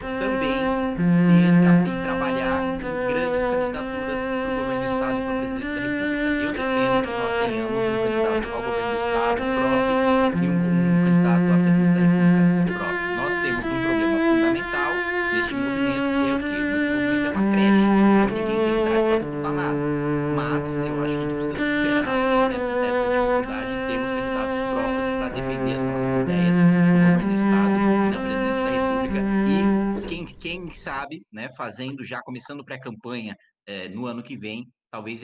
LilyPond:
\new Staff \with { instrumentName = "cello" } { \time 4/4 \tempo 4 = 64 c'4 f4 c'4 b4 | c'2 d'4 c'8 ais8 | a4 ais4 c'4 f4~ | f4. f'4 e'4 f'8~ |
f'8 cis'4 d'4 g4 a8~ | a8 d2~ d8 d'8 c'8 | b4 c'2 c4 | f4 g4 c'4 g4 | }